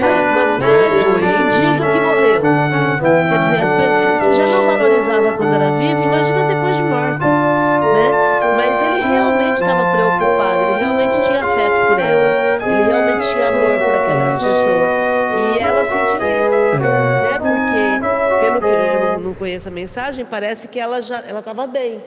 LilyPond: <<
  \new Staff \with { instrumentName = "trumpet" } { \time 4/4 \tempo 4 = 100 b'4 cis''4 d''4 e''4 | fis''4 g''4 fis''4 e''4~ | e''4 fis''2. | a''4 ais''8 a''8 g''2 |
a''4 g''2 f''4 | g''4 gis''8 fis''8 e''2 | dis''2 e''4 dis''8 e''8 | fis''4 gis''4 e''4 dis''4 | }
  \new Staff \with { instrumentName = "horn" } { \time 4/4 fis'8 gis'8 a'2.~ | a'4 e''4 a'4 b'4 | a'1 | d''2. c''4~ |
c''4 cis''4 c''4 gis'4 | cis''4 dis''4 cis''2 | b'4. a'8 gis'8 ais'8 b'4 | cis''4 dis''4 cis''4 c''4 | }
  \new Staff \with { instrumentName = "trombone" } { \time 4/4 d'4 e'4 d'4 cis'4 | d'8 cis'8 b8 cis'8 d'2 | cis'4 d'2. | f'2. e'4 |
f'2 e'4 f'4 | ais'4 gis'2 fis'4~ | fis'2 e'8 fis'8 gis'4 | fis'4 dis'4 e'8 fis'8 gis'4 | }
  \new Staff \with { instrumentName = "tuba" } { \time 4/4 b4 a8 g8 fis8 d8 a4 | d4 e4 fis4 g4 | a4 d2. | d'4 a4 ais4 c'4 |
f4 ais4 c'8 cis'4. | ais4 c'4 cis'8 b8 ais4 | b2 cis'4 gis4 | ais4 c'4 cis'4 gis4 | }
>>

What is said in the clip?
É, uma né, velha doente. mendiga que morreu. É. Quer dizer, as se já não valorizava quando era viva, imagina depois de morta. Né? Mas ele realmente estava preocupado, ele realmente tinha afeto por ela, ele realmente tinha amor por aquela Isso. pessoa. E ela sentiu isso. É. Né? Porque, pelo que eu não, conheço a mensagem, parece que ela já ela estava bem.